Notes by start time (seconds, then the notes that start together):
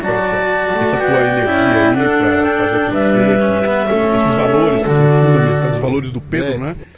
0.00 F#3 F#4 D5 A5
0.74 A3
0.98 B3 G5
1.45 C#4 E4
1.94 D4 A4 F#5
2.43 G5
2.92 G3 B4 E5
3.39 C#4
3.65 B3
3.86 A3 C#4 A4
4.85 D3 F#4 D5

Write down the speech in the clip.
cá essa, essa tua energia aí pra fazer acontecer, que esses valores que são fundamentais, os valores do Pedro, É. né?